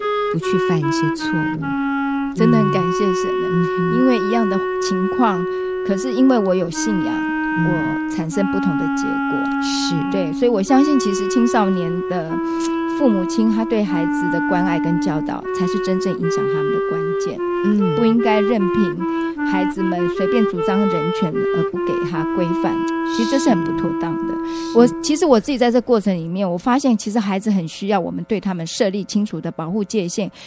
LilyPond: \new Staff \with { instrumentName = "clarinet" } { \time 4/4 \tempo 4 = 76 gis'8 fis'8 e'8 dis'8 cis'4 fis'4~ | fis'1~ | fis'8 dis'2 cis'4.~ | cis'4. fis'2 e'8~ |
e'4. d'2 fis'8~ | fis'8 g'4. f'8 a'8 g'8 f'8 | e'8 d'8 e'16 f'16 g'8 a'4 g'8 f'8 | e'1 | }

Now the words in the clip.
不去犯一些错误，真的很感谢神呢，嗯、因为一样的情况，可是因为我有信仰。我产生不同的结果，是对，所以我相信，其实青少年的父母亲，他对孩子的关爱跟教导，才是真正影响他们的关键。嗯，不应该任凭孩子们随便主张人权而不给他规范，其实这是很不妥当的。我其实我自己在这过程里面，我发现其实孩子很需要我们对他们设立清楚的保护界限，